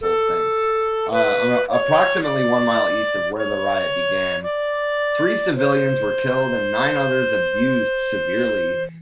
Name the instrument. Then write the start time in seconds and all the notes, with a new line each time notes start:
clarinet
0.01 A4
1.12 B4
1.70 C#5
2.22 D5
3.36 C#5
4.42 D5
5.56 C5